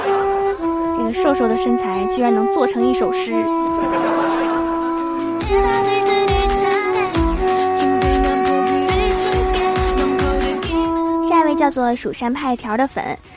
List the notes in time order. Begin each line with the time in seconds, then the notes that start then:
0.00 G4
0.55 E4
1.11 F#4
2.21 G4
2.72 F#4
3.26 E4
5.45 G4
6.81 F#4
7.09 E4
7.36 F#4
10.65 E4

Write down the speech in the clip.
”这个瘦瘦的身材居然能做成一首诗。下一位叫做蜀山派条的粉，